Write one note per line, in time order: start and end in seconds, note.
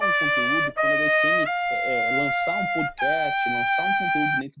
0.00 0.72 D5
0.76 1.45 D#5
1.45 2.93 F5
2.98 4.41 G5